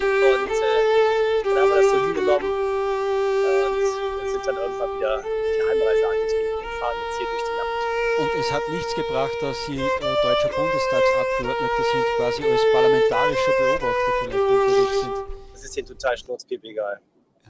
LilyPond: \new Staff \with { instrumentName = "violin" } { \time 4/4 \tempo 4 = 126 g'4 a'2 g'4~ | g'8 fis'8 g'2.~ | g'2. a'4~ | a'2 ais'2~ |
ais'1~ | ais'8 c''8 d''4 c''2 | ais'2 a'4. b'8 | c''4 b'4 g'2 | }